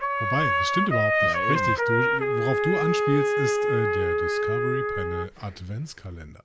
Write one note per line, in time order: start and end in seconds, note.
0.00 0.89 C#5
0.90 1.34 D#5
1.34 1.55 C#5
1.55 1.77 C5
1.78 2.20 A#4
2.20 5.31 G#4